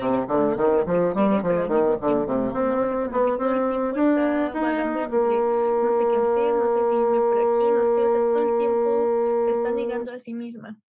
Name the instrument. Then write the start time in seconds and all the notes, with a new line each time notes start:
bassoon
0.00 C3
0.28 D3
0.56 D#3
0.86 F3
1.14 G3
1.42 F3
1.67 D#3
2.01 D3
2.26 C3
2.53 C4
3.11 B3
3.38 C4
3.94 D4
4.53 D#4
5.10 A#3